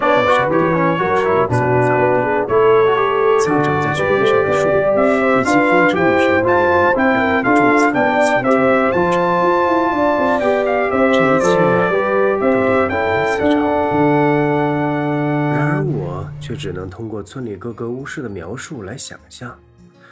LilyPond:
<<
  \new Staff \with { instrumentName = "trumpet" } { \time 4/4 \tempo 4 = 121 d''4 cis''2 b'4~ | b'4 cis''2 d''4~ | d''2 e''4 f''4 | g''4 a''4 g''4 f''4 |
g''4 e''4 a''2~ | a''4 g''8 f''8 e''4 d''4~ | d''4 e''4 g''4 fis''4~ | fis''1 | }
  \new Staff \with { instrumentName = "horn" } { \time 4/4 cis''8 b'4. ais'4 fis'4~ | fis'8 gis'8 a'2. | b'8 c''8 d''4. c''8 b'4 | c''2~ c''8 ais'8 a'4 |
d''4 c''2. | d''2 c''2 | b'4 c''4 a'2~ | a'1 | }
  \new Staff \with { instrumentName = "trombone" } { \time 4/4 d'8 fis'8 g'8 cis'8 fis'8 e'8 d'4~ | d'4 e'8. fis'16 g'4 fis'4 | g'2. f'4 | g'4 f'4 e'4 f'4 |
d'4 g'4 f'2~ | f'4 g'2 a'4 | g'2 e'4 d'4~ | d'1 | }
  \new Staff \with { instrumentName = "tuba" } { \time 4/4 b4 e4 fis4 b,4 | b4 a2 d4 | g8 a8 b8 g8 c'4 d'4 | e'4 f'4 c'4 d'4 |
b4 c'4 f4 f'8 e'8 | d'8 c'8 b4 c'4 f4 | g4 c'4 cis'4 d'4 | d1 | }
>>